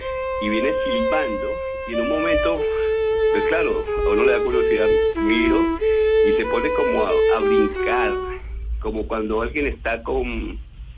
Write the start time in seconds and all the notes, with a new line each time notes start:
0.00 C5
1.92 D5
2.56 A4
3.85 G#4
4.51 A4
5.15 E4
5.79 A4
6.42 B4
7.07 A4
7.39 G4
7.75 F#4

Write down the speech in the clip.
y viene silbando, y en un momento, pues claro, a uno le da curiosidad, miro, y se pone como a, a brincar, como cuando alguien está con,